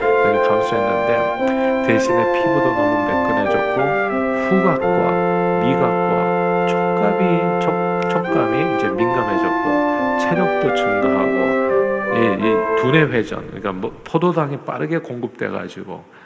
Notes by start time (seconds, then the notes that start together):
0.00 A3 F4 C5 F5
0.33 G5
0.68 A#3 D5
1.37 C4 E4 C5
2.04 F4 A5
2.40 E4
2.74 D4 D5
3.10 C4
3.44 A#3 G4 G5
3.78 G3 F5
4.09 C4 C5 E5
4.79 F3 A4 F5
8.23 E4 G4 G5
8.95 F4 A5
9.29 E4
9.63 D4 D5
9.98 C4
10.31 B3 G4 G5
10.67 F5
11.00 C4 E5
11.33 C5
11.69 G3 D5
12.03 F4 B4
12.37 A3 E4 A4 C5